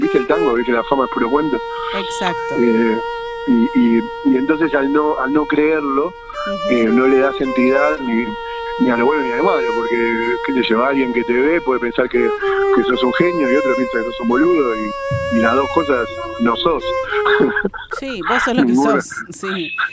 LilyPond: \new Staff \with { instrumentName = "violin" } { \time 4/4 \tempo 4 = 109 g'8 gis'8 ais'2.~ | ais'1~ | ais'2.~ ais'8 d''8~ | d''8 g'4 c''4 ais'4.~ |
ais'1~ | ais'2 gis'8 g'4 c''8~ | c''2 cis''2~ | cis''2~ cis''8 c''8 gis'4 | }